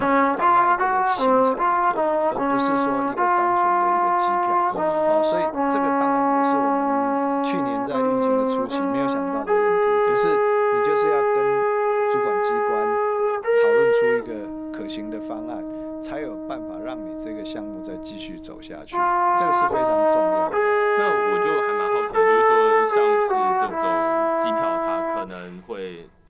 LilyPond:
\new Staff \with { instrumentName = "trombone" } { \time 4/4 \tempo 4 = 76 cis'8 f'8 fis'8 c'8 f'8 dis'8 cis'4 | f'2 dis'4 cis'4~ | cis'2 c'4 cis'4 | gis'1~ |
gis'4 ais'4 dis'2~ | dis'1 | f'4 dis'4 gis'2 | a'4 gis'8 fis'8 e'2 | }